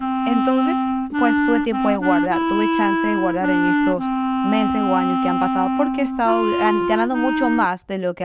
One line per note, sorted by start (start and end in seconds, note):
0.00 1.10 C4
1.10 1.67 D4
1.70 1.98 C4
1.98 2.27 D4
2.28 3.39 E4
3.39 3.96 D4
3.96 6.22 C4
6.24 7.09 F4
7.09 7.65 D#4